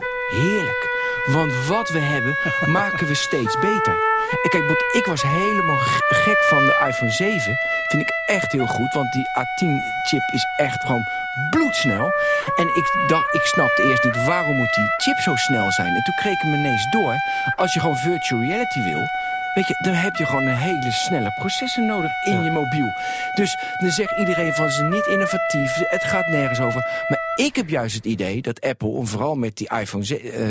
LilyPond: \new Staff \with { instrumentName = "trumpet" } { \time 4/4 \tempo 4 = 70 b'2 cis''2 | a'4 b'4 cis''4 d''4 | e''2 fis''2~ | fis''4. e''8 d''8 cis''4 d''8~ |
d''8 e''4 fis''4 g''4.~ | g''8 fis''2. e''8 | fis''1 | e''4 d''8 e''2~ e''8 | }